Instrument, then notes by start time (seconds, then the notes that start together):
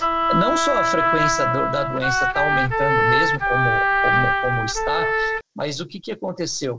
oboe
0.00 E4
2.00 F#4
2.33 G4
2.70 A4
3.40 G4
4.74 A4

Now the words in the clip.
não só a frequência do, da doença está aumentando mesmo, como, como, como está, mas o que, que aconteceu?